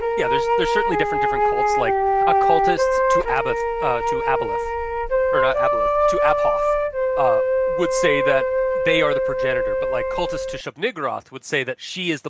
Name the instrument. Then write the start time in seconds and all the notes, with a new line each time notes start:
flute
0.00 A#4
0.91 G#4
1.84 G4
2.76 C5
3.24 A#4
5.09 C5
5.53 D5
6.91 C5